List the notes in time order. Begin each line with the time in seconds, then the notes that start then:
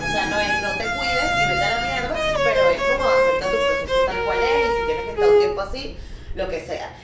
0.00 G#5
0.82 F5
2.14 D#5
2.36 C#5
2.53 C5
2.77 C#5
2.98 C5
3.42 C#5
3.88 C5
4.09 A#4
5.15 G#4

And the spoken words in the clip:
O sea, no es no te cuides y vete a la mierda, pero es como acepta tu proceso tal cual es y si tienes que estar un tiempo así, lo que sea.